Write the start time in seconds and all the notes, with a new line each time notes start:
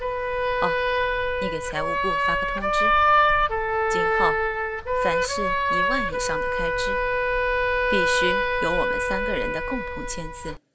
0.00 B4
1.74 C#5
2.61 D5
3.49 A4
4.85 B4
5.28 C#5
6.12 B4